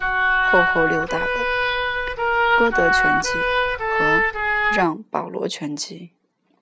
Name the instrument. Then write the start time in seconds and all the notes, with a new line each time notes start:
oboe
0.00 F#4
1.08 B4
2.17 A#4
2.70 F#4
3.24 B4
3.79 A4
4.33 G#4